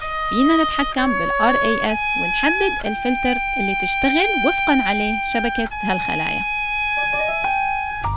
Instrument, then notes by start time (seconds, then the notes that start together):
oboe
0.00 D#5
0.96 C#5
1.88 G#5
2.84 G5
5.70 G#5